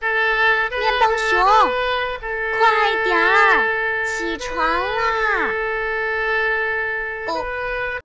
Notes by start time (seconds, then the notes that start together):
0.01 A4
0.71 B4
1.08 A4
1.45 B4
2.21 A4
4.39 B4
5.14 A4
7.34 B4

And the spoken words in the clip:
面包熊，快点儿起床啦！哦，